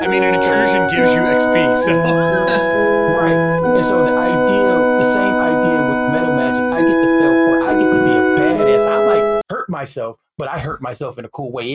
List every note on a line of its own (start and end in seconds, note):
0.00 0.92 C#4
0.00 0.93 F#4
0.00 0.90 A#4
0.00 1.81 F#5
0.92 1.84 B3
0.92 1.81 D#4
0.92 9.41 B4
1.81 2.29 E3
1.81 3.61 E4
1.81 3.60 G#5
2.29 2.73 F#3
2.73 3.17 G#3
3.17 3.62 E3
3.61 6.76 B3
3.61 6.75 D#4
3.61 6.74 F#5
6.74 7.65 E4
6.74 7.66 E4
6.74 7.63 G#5
7.64 8.52 D#4
7.64 8.53 F#4
7.64 8.53 F#5
8.52 9.41 G#3
8.52 9.41 G#4
8.52 9.41 E5